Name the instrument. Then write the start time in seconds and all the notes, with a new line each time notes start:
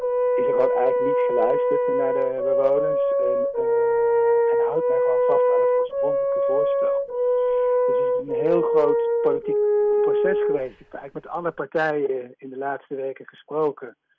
horn
0.00 B4
2.36 C#5
3.54 A#4
4.71 B4
5.89 C#5
7.08 B4
8.27 A#4
9.43 G#4